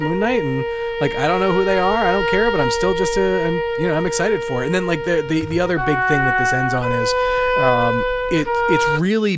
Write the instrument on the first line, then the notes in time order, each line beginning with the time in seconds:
oboe
0.00 A#4
5.75 F#4
6.81 B4
8.45 A#4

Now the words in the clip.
Moon Knight and like I don't know who they are, I don't care, but I'm still just uh, I'm you know, I'm excited for it. And then like the the the other big thing that this ends on is um it it's really